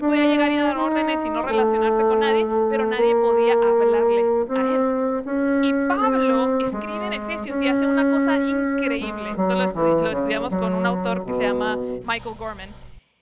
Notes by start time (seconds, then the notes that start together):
0.00 D4
0.75 D#4
1.48 A3
2.96 A#3
4.48 C4
5.25 C#4
5.99 C4
6.72 G#3
7.48 C#4
9.00 G#3
9.36 F#3
9.74 E3
10.09 C#3
10.50 F#3
11.24 B2